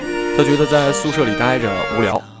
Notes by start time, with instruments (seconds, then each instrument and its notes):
0.00 cello D4, viola F4, violin A#5
0.06 violin A#4
0.56 cello A#3, viola A#4, violin D5
1.07 cello D#4, violin D#5 G5
1.60 cello A#3, violin C#5 F5
1.88 viola G#4